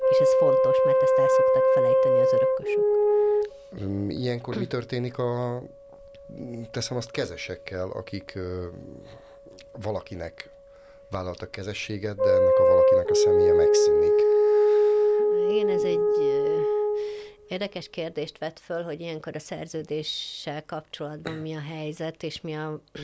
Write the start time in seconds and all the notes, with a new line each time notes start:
0.00 C5
2.62 G#4
3.47 C#5
12.18 C5
13.05 G#4